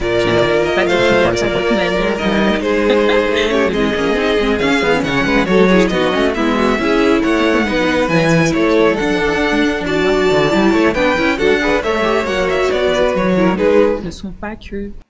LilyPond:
<<
  \new Staff \with { instrumentName = "violin" } { \time 4/4 \tempo 4 = 137 d''4. dis''8 f''4 d''4~ | d''4 dis''4 c''2 | cis''8 dis''2 f''4 fis''8~ | fis''8 cis''4 dis''4 e''4.~ |
e''8 fis''2 gis''4 cis''8~ | cis''8 fis''2 a''4.~ | a''4 g''4 fis''4 e''4 | fis''8 e''8 d''4 cis''4 b'4 | }
  \new Staff \with { instrumentName = "violin" } { \time 4/4 ais'2 c''4 ais'4~ | ais'2 gis'2 | g'8 gis'2. cis''8 | b'8 a'8 gis'8 fis'4 e'8 fis'8 gis'8~ |
gis'8 cis''4 b'2 a'8~ | a'2~ a'8 d''4.~ | d''8 cis''8 b'4 a'8 b'8 cis''4~ | cis''4. b'4 ais'8 gis'4 | }
  \new Staff \with { instrumentName = "viola" } { \time 4/4 f'1~ | f'4 dis'2. | cis'8 c'8 cis'8 dis'8 c'8 cis'8 gis16 cis'8.~ | cis'8 fis'8 e'8 dis'8 cis'8 b4 e'8~ |
e'4. dis'4 e'4.~ | e'8 d'2 fis'4. | e'4 d'8 e'8 fis'8 gis'8 a'8 g'8 | fis'2~ fis'8 e'8 dis'4 | }
  \new Staff \with { instrumentName = "cello" } { \time 4/4 ais,4 ais4 a4 ais4~ | ais8 gis8 g4 gis4. a8~ | a8 gis8 ais8 c'8 gis8 cis'8 b8 cis8 | gis8 fis4 b8 a8 gis4 cis'8~ |
cis'8 a4 b4 e4 a8~ | a8 d'2. d8 | g8 a8 b8 cis'8 d'4 a4 | ais4 b4 fis4 gis4 | }
>>